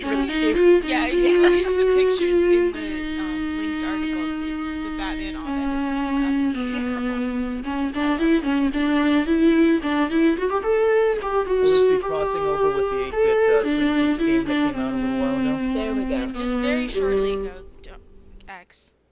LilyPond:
\new Staff \with { instrumentName = "viola" } { \time 4/4 \tempo 4 = 110 cis'8 dis'8 f'8 dis'8 f'4 fis'4 | f'4 dis'2.~ | dis'2 cis'2 | b2 cis'8 d'8 e'8 cis'8 |
d'4 e'4 d'8 e'8 fis'16 g'16 a'8~ | a'8 g'8 fis'4 g'2 | a'4 d'4 e'8 d'8 c'4~ | c'2 b4 g4 | }